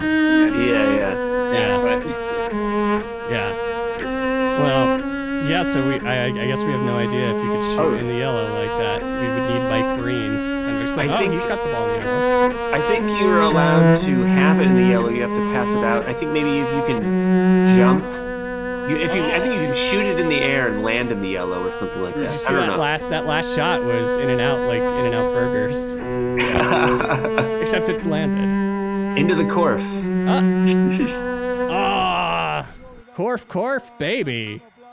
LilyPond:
\new Staff \with { instrumentName = "cello" } { \time 4/4 \tempo 4 = 60 dis'8 cis'8 b4 ais8 gis8 ais4 | c'4 cis'4 gis2 | ais4 c'4 cis'4 ais4 | b8 ais8 gis8 e8 fis4 gis4 |
ais4 fis4 b2~ | b4 ais2 b4~ | b2 b,4 a4 | g2 fis4 b4 | }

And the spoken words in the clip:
then- Yeah, yeah. Yeah. but Yeah. Well, yeah. So we, I, I guess we have no idea if you could shoot Oh. in the yellow like that. We would need Mike Breen to kind of explain. I oh, think- he's got the ball in the yellow. I think you're allowed to have it in the yellow. You have to pass it out. I think maybe if you can jump, you, if you, I think you can shoot it in the air and land in the yellow or something like Did you that. see I that don't last that last shot was in and out like in and out burgers, know. except it landed. Into the Korf. Ah, Korf Korf baby.